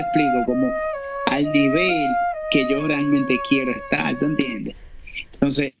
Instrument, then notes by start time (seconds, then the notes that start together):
flute
0.00 F5
0.47 D#5
0.93 C#5
1.42 D#5
1.88 F5
2.33 D#5
2.78 C#5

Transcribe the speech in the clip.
explico? Como al nivel que yo realmente quiero estar, ¿tú entiendes? Entonces,